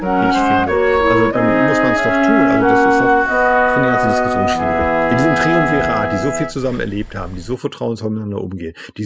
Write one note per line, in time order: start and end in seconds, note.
0.00 0.33 F#3
0.00 0.67 C#4
0.00 0.33 A#4
0.00 0.66 F#5
0.33 0.67 G#3
0.33 0.66 C5
0.66 1.32 A#3
0.66 0.99 F#4
0.66 1.32 C#5
0.66 1.33 C#5
0.99 1.32 E4
1.32 1.94 C4
1.32 1.99 D#4
1.32 2.60 G#4
1.32 1.96 D#5
1.94 2.59 C#4
1.94 3.27 C#4
1.94 2.62 E5
2.59 3.24 A#3
2.59 4.56 F#4
2.59 3.27 F#5
3.27 6.53 B3
3.27 3.91 B3
3.27 4.57 D#5
3.91 4.53 B2
4.53 6.49 E3
4.53 6.53 G#4
4.53 6.54 E5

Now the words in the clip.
wie ich finde. Also dann muss man es doch tun. Also das ist doch, ich finde die ganze Diskussion schwierig. In diesem Triumvirat, die so viel zusammen erlebt haben, die so vertrauensvoll miteinander umgehen, die